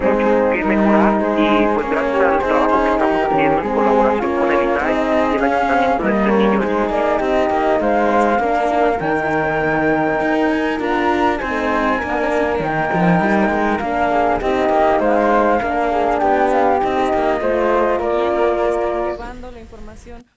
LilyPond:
<<
  \new Staff \with { instrumentName = "flute" } { \time 4/4 \tempo 4 = 100 gis'4 ais'4 c''4 cis''4 | c''4 ais'4 gis'4 cis''4 | dis''4 f''4 dis''8 cis''8 c''8 d''8 | dis''4 f''2 g''4~ |
g''4. gis''8 ais''4 gis''4~ | gis''4 g''2 f''4 | dis''4 f''2 g''8 f''8 | dis''2 d''2 | }
  \new Staff \with { instrumentName = "flute" } { \time 4/4 dis'2 gis'4. g'8 | gis'4 g'4 gis'4 f'4 | gis'2 ais'4 gis'4 | g'4 c''4 ais'2~ |
ais'2. c''4 | ais'2.~ ais'8 gis'8 | g'4 c''4 ais'8 gis'8 g'4~ | g'4 c''4 ais'2 | }
  \new Staff \with { instrumentName = "horn" } { \time 4/4 c'4 dis'2 cis'4 | dis'4. cis'8 c'4 cis'4 | dis'4 cis'8 c'8 ais4 dis'4~ | dis'2 d'4 dis'4~ |
dis'2 f'4 dis'4 | d'4 dis'2 d'4 | dis'2 d'2 | dis'4 f'2. | }
  \new Staff \with { instrumentName = "cello" } { \time 4/4 gis4 g4 gis4 ais4 | c'8 cis'8 dis'8 dis8 gis4 ais4 | c'4 cis'4 g4 gis8 ais8 | c'8 ais8 gis4 ais4 dis4~ |
dis4 dis'4 d'4 c'4 | ais4 dis8 f8 g8 gis8 ais4 | c'8 ais8 gis4 ais4 b4 | c'8 ais8 a4 ais2 | }
>>